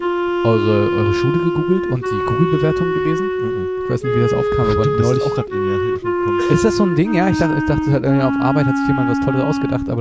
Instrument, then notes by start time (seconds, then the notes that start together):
clarinet
0.00 F4
2.00 F#4
4.00 G#4
5.47 F#4
6.01 F4
7.01 D#4
8.01 C#4